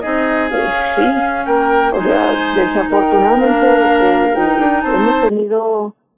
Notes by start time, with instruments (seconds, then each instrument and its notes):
0.00 bassoon C4, clarinet D#4, oboe G#4, flute D#5
0.50 clarinet C#4, bassoon C#4, flute F5
1.45 bassoon A#3, oboe A#4, flute G5
1.92 bassoon G#3, clarinet D#4, oboe C5, flute G#5
2.87 bassoon D#3, oboe A#4, flute G5
3.40 bassoon A#3, clarinet D4, flute F5
4.35 bassoon D#4, clarinet D#4, flute G5
4.58 bassoon D4
4.81 bassoon C4, oboe C5, flute A5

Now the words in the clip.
Eh, sí, o sea, desafortunadamente eh, hemos tenido